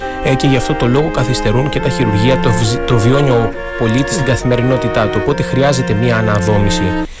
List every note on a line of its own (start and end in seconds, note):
0.00 0.43 C4
0.00 1.75 D#4
0.00 0.88 G4
0.00 2.64 C5
0.47 0.86 A#3
0.86 1.75 G#3
0.86 1.78 G#4
1.75 2.64 F3
1.75 2.63 F4
1.75 2.62 A4
2.62 3.53 A#2
2.62 3.52 C#4
2.62 3.51 F4
2.62 3.53 A#4
3.53 4.39 A#3
3.53 4.41 F4
3.53 6.17 A#4
3.53 4.40 C#5
4.39 5.27 D#3
4.39 5.30 F#4
4.39 5.27 D#5
5.27 7.04 F3
5.27 6.60 F4
5.27 7.03 C5
6.17 7.05 A4
6.60 7.05 D#4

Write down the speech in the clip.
ε, και γι' αυτό το λόγο καθυστερούν και τα χειρουργεία, το, το βιώνει ο πολίτης στην ναι. καθημερινότητά του. Οπότε χρειάζεται μια αναδόμηση